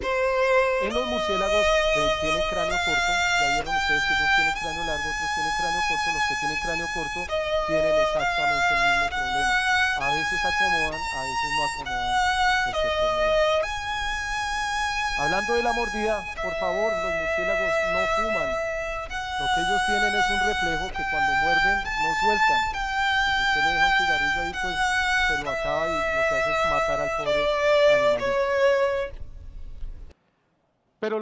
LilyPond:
\new Staff \with { instrumentName = "violin" } { \time 4/4 \tempo 4 = 66 c''4 dis''2 f''4 | g''4 gis''2. | dis''4 f''4 fis''4 gis''4 | ais''4 fis''4 dis''4 gis''4~ |
gis''2 e''2~ | e''4 fis''2 g''4 | a''4 g''2 fis''4 | e''2 d''4 cis''4 | }